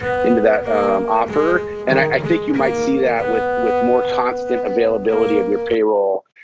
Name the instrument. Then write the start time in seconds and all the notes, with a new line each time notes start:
double bass
0.01 B3
0.64 A#3
1.29 G#3
1.90 D#3
2.23 G#3
2.56 A#3
3.18 B3
5.10 A#3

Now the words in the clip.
into that um, offer. And I, I think you might see that with with more constant availability of your payroll